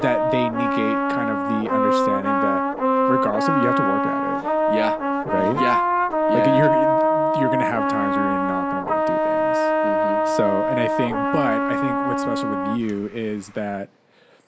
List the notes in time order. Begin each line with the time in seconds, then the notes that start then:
0.00 D#4
0.53 C#4
1.68 C4
2.21 C#4
2.78 C4
3.34 C#4
4.43 D#4
4.99 C#4
5.27 D#4
5.55 F4
6.10 D#4
7.74 C#4
8.88 D#4
11.13 C#4